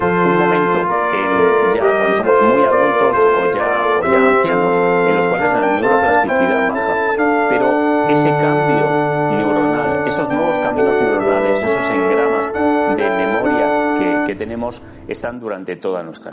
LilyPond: <<
  \new Staff \with { instrumentName = "trumpet" } { \time 4/4 \tempo 4 = 134 c''2 d''2 | dis''4 c''4 d''4 c''4 | d''4 e''4 f''2~ | f''8 g''8 a''4 g''4 a''4 |
f''4 fis''2.~ | fis''2. g''4 | fis''4 e''2. | fis''4 g''4 fis''2 | }
  \new Staff \with { instrumentName = "horn" } { \time 4/4 a'2 ais'2~ | ais'4 c''4. ais'8 a'8 c''8 | ais'8 a'8 g'4 a'2 | ais'4 f''4 c''8 ais'8 a'4~ |
a'1~ | a'2. b'4 | fis'4 b'4 a'2~ | a'1 | }
  \new Staff \with { instrumentName = "trombone" } { \time 4/4 f'1 | g'4 f'2.~ | f'4 c'2. | d'4 c'8 d'8 e'2 |
d'1~ | d'1~ | d'2 cis'2 | d'4 e'4 d'2 | }
  \new Staff \with { instrumentName = "tuba" } { \time 4/4 f2 ais4 a4 | g4 a4 ais4 a4 | ais4 c'4 f2 | ais4 a8 ais8 c'4 cis'4 |
d'2 d2~ | d4 d'4 cis'4 b4 | a4 g4 a2 | d'4 cis'4 d'2 | }
>>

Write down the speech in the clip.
un momento en ya cuando somos muy adultos o ya, o ya ancianos en los cuales la neuroplasticidad baja. Pero ese cambio neuronal, esos nuevos caminos neuronales, esos engramas de memoria que, tenemos están durante toda nuestra